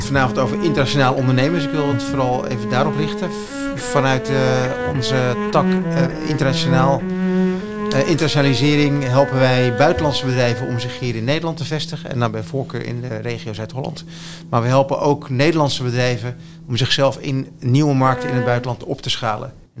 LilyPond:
\new Staff \with { instrumentName = "cello" } { \time 4/4 \tempo 4 = 103 gis2 cis'2 | gis2 cis'8 b8 a4 | b8 a8 gis8 fis8 e8 dis8 e4 | fis4 gis4 ais4 b4~ |
b2. e4~ | e1~ | e1~ | e2. b4 | }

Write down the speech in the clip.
het vanavond over internationaal ondernemers. Ik wil het vooral even daarop richten. Vanuit uh, onze tak internationaal internationalisering helpen wij buitenlandse bedrijven om zich hier in Nederland te vestigen. En dan bij voorkeur in de regio Zuid-Holland. Maar we helpen ook Nederlandse bedrijven om zichzelf in nieuwe markten in het buitenland op te schalen. En